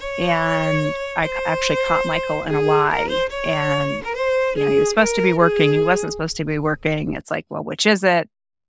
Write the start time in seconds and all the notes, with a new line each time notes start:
0.00 C#5
1.22 C5
2.48 G#4
2.91 A#4
3.08 C5
3.30 C#5
4.04 A#4
4.14 C5
4.55 G#4
4.97 A#4
5.38 G#4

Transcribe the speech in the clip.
And I actually caught Michael in a lie. And, you know, he was supposed to be working, he wasn't supposed to be working. It's like, well, which is it?